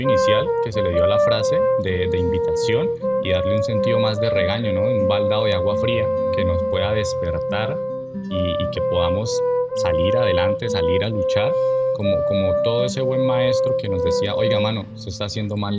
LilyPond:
\new Staff \with { instrumentName = "horn" } { \time 4/4 \tempo 4 = 130 c''4 ais'8 c''8 d''4 c''4 | ais'2~ ais'8 c''8 cis''4 | c''4 d''4 c''2~ | c''1~ |
c''2 d''4 c''4 | b'4 c''2 b'4 | c''2 d''2 | c''2 b'4 c''4 | }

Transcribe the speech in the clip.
inicial que se le dio a la frase de, invitación y darle un sentido más de regaño, ¿no? Un baldado de agua fría que nos pueda despertar y, que podamos salir adelante, salir a luchar, como, como todo ese buen maestro que nos decía, oiga mano, se está haciendo mal